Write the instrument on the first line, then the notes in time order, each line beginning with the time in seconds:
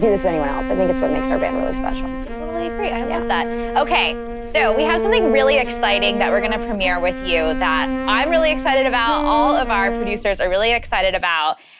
viola
0.00 C4
2.27 A#3
4.54 A3
5.63 A#3
6.81 C4
9.06 D4
9.63 A#3